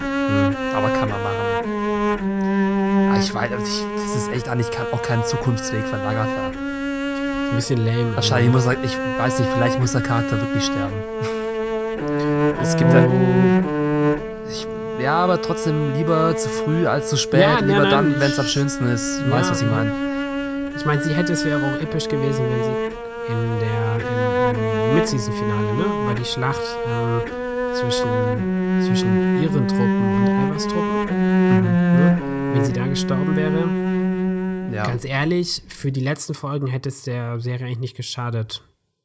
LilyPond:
\new Staff \with { instrumentName = "cello" } { \time 4/4 \tempo 4 = 55 cis'8 c'8 ais8 gis8 g4 gis4 | ais4 c'4 cis'4 ais4 | c'4 cis'4 a4 d8 e8 | fis8 d8 a2. |
d'4 cis'2 d'4 | a4 ais4 b8 a8 gis4 | ais4 b4 fis4 g4 | gis8 fis8 f8 cis8 fis2 | }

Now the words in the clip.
Hm. Aber kann man machen. Ah, ich weiß, ich, das ist echt eigentlich auch kein Zukunftsweg von Lagatha. Ist ein bisschen lame. Wahrscheinlich muss er, ich weiß nicht, vielleicht muss der Charakter wirklich sterben. Oh, es gibt oh. Ich, ja, aber trotzdem lieber zu früh als zu spät. Ja, lieber nein, dann, wenn es am schönsten ist. Ja, weißt was ich meine? Ich meine, sie hätte es wäre auch episch gewesen, wenn sie in der im, im Mid-Season-Finale, ne, war die Schlacht ähm, zwischen zwischen ihren Truppen und Ivers Truppen. Mhm. Ne? Wenn sie da gestorben wäre, ja. ganz ehrlich, für die letzten Folgen hätte es der Serie eigentlich nicht geschadet.